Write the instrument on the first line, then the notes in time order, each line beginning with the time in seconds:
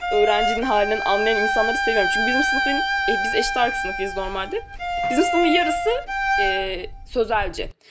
violin
0.00 F5
0.61 G5
4.78 F5
6.06 G5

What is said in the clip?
öğrencinin halinden anlayan insanları seviyorum. Çünkü bizim sınıfın e, biz eşit ağırlık sınıfıyız normalde. Bizim sınıfın yarısı e, sözelci.